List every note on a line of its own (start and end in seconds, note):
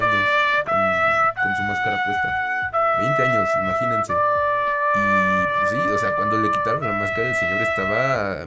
0.00 0.65 D5
0.66 1.34 E5
1.36 2.72 F#5
2.72 4.08 E5
4.08 6.81 D5
6.81 8.16 E5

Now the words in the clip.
años con, con su máscara puesta. 20 años, imagínense. Y pues sí, o sea, cuando le quitaron la máscara el señor estaba